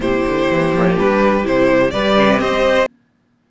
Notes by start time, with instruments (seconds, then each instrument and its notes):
0.00 cello C3, viola E4, violin G4 C5
0.26 cello D3
0.50 cello E3
0.73 cello F3
0.95 cello G3, viola D4, violin B4
1.43 cello C3, viola E4, violin C5
1.90 cello G3, viola G4, violin B4 D5
2.39 cello C4, violin C5 D#5